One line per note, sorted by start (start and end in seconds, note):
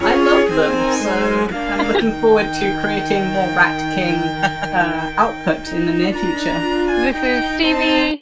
0.00 0.48 C#4
0.00 0.48 F4
0.00 0.76 G#4
0.00 0.48 C#5
0.48 0.99 C4
0.48 1.48 D#4
0.48 1.48 G#5
0.76 1.00 A#4
0.99 1.49 G#3
0.99 1.50 C5
1.50 2.01 A#3
1.50 2.02 D4
1.50 7.62 A#4
1.50 1.98 F5
1.98 5.64 D#3
1.98 6.12 D#4
1.98 6.11 G5
5.64 6.11 D#4
6.11 7.11 D4
6.11 6.34 F4
6.11 6.87 A#5
6.34 6.59 D#4
6.61 7.11 F4
6.87 7.11 G#5
7.11 7.61 D#4
7.11 8.11 D#4
7.11 7.61 G5
7.61 8.11 C4
7.61 8.11 C5
7.61 8.11 A5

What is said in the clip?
I love them. So I'm looking forward to creating more Rat King uh, output in the near future. This is Stevie,